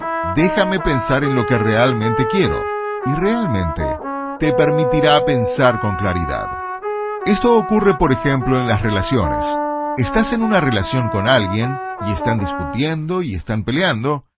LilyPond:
\new Staff \with { instrumentName = "trombone" } { \time 4/4 \tempo 4 = 150 e'4 dis'4 e'4 gis'4~ | gis'4 a'4 gis'4. fis'8 | e'4. dis'8 cis'4 b4~ | b2 fis'2~ |
fis'4 gis'4 fis'2 | e'4 fis'4 e'4 d'4~ | d'4 cis'4 fis'4 e'4~ | e'4 fis'4 e'8 d'8 cis'4 | }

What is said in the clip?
Déjame pensar en lo que realmente quiero. Y realmente, te permitirá pensar con claridad. Esto ocurre, por ejemplo, en las relaciones. Estás en una relación con alguien y están discutiendo y están peleando,